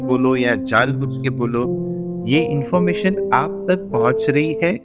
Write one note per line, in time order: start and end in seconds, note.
0.00 0.78 C4
0.78 1.55 C3
1.62 2.32 F3
2.32 2.71 A#3
2.74 3.12 G#3
3.12 3.90 G3
3.91 4.69 A3